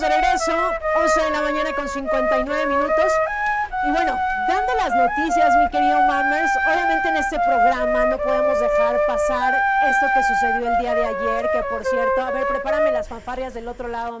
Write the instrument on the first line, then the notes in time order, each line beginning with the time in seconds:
flute
0.00 F#5
0.39 E5
0.81 D#5
1.20 C#5
2.04 D#5
2.48 C#5
2.87 D#5
3.26 G#5
3.70 F#5
4.89 F5
5.07 G#5
5.27 F5
5.71 F#5
6.10 G5
7.34 F5
7.76 D#5
8.17 D5
9.39 G5
10.63 F5
10.85 D#5
11.04 C#5
11.41 D#5
11.61 C#5
11.83 C5
12.25 C#5
12.65 D#5